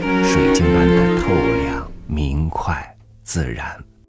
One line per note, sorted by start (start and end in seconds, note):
0.00 0.33 F#3
0.00 0.60 C#4
0.00 0.60 A#4
0.00 0.29 A#4
0.29 0.59 D#3
0.29 0.59 F#4
0.59 1.19 F3
0.59 0.90 C4
0.59 1.80 F4
0.59 1.21 A4
0.93 1.04 C#4
1.04 1.19 D#4
1.21 1.81 A#2
1.21 1.81 C#4
1.21 1.82 A#4